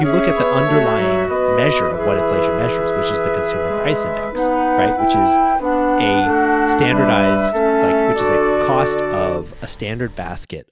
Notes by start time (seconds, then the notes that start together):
0.00 C#4 G#4 C#5 E5
0.35 B3
0.66 A3 F#4
0.97 F#3
1.28 B3 B4 D#5
1.90 E3 G#4 E5
3.68 G#3
4.32 B3 D#4 F#5
4.95 E4 G5
5.59 B3 D4 F#5
6.24 A3 F#4
6.89 G3 B4 E5
7.52 A3 C#4 A4
8.14 D3 F#4 D5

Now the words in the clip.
you look at the underlying measure of what inflation measures, which is the consumer price index, right, which is a standardized like which is a cost of a standard basket